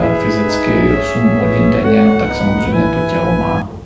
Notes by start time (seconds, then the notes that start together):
0.00 E4 G#4 B4 E5
0.48 D#4
0.90 C#4 C#5
1.37 B3
1.82 A3 F#4 F#5
2.26 B3 D#4 B4
2.71 E3 E4 G#5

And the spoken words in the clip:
fyzicky 8 hodin denně, no tak samozřejmě to tělo má